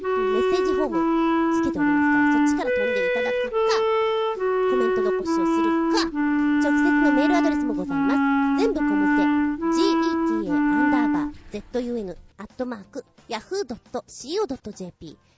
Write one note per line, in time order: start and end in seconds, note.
0.00 0.87 F#4
0.88 1.74 E4
1.74 2.60 D4
2.62 3.49 B4
3.51 4.36 A4
4.36 5.22 F#4
5.22 6.09 E4
6.11 7.85 D4
7.85 8.72 C#4
8.73 9.57 D4
9.57 10.44 E4
10.44 11.31 D4